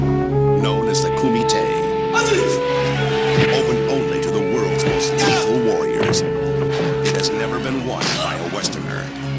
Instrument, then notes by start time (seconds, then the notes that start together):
horn
0.01 F#4
0.31 G#4
0.60 A4
2.37 B4
2.98 A4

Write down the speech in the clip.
known as the Kumite. Open only to the world's most lethal warriors. It has never been won by a Westerner.